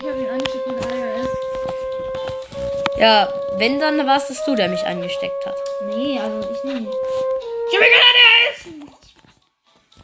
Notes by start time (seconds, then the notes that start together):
0.00 C5
2.51 C#5
4.35 D#5
4.96 C#5
6.83 C5
7.42 A#4